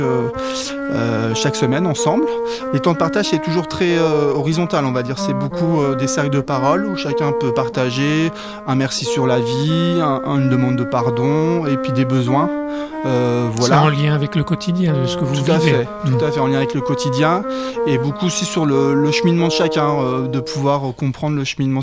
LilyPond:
\new Staff \with { instrumentName = "bassoon" } { \time 4/4 \tempo 4 = 93 ais8 c'8 cis'4 a4 ais4 | c'8 cis'8 dis'4 dis4 gis4 | g8 f8 c'4 cis'4 ais4 | gis2 ais4 c'4 |
cis'4 ais4 c'4 d'4 | dis'4 gis2 f4 | ais8 gis8 ais4 b4 c'8 ais8 | gis4 ais4 dis2 | }